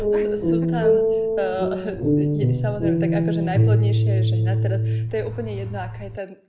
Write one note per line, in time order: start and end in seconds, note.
0.00 0.39 G#3
0.42 0.80 E3
0.80 1.58 A3
1.58 1.98 F#3
2.02 2.40 D3
2.40 2.79 B2
2.79 3.54 E3
3.54 5.12 A2